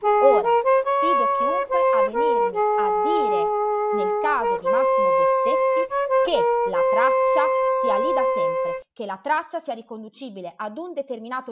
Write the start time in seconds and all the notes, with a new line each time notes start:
0.02 G#4
0.42 A#4
0.63 C5
0.83 C#5
1.68 C5
2.12 A#4
2.52 G#4
4.39 A#4
4.63 C5
5.88 C#5
6.07 C5
6.30 A#4
6.72 C5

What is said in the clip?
Ora, sfido chiunque a venirmi a dire nel caso di Massimo Bossetti che la traccia sia lì da sempre, che la traccia sia riconducibile ad un determinato